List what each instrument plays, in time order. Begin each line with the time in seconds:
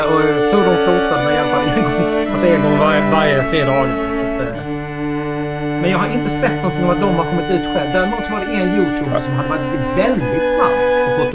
0.00 cello D4, viola A4, violin D5 F#5
0.60 cello C#4
1.12 cello B3, viola D4
1.70 cello A3
2.25 cello G3, violin B4 E5
3.37 cello A3, viola C#4, violin A4
4.54 cello D3, viola D4, violin F#5
7.91 cello D4
9.04 cello C4
10.19 cello B3, violin B4 G#5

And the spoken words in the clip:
och jag tror de fotade mig i alla fall en gång, alltså en gång varje, varje tre dagarna. Så att, eh, men jag har inte sett någonting om att de har kommit ut själv. Däremot var det en YouTuber som hade varit väldigt snabb och fått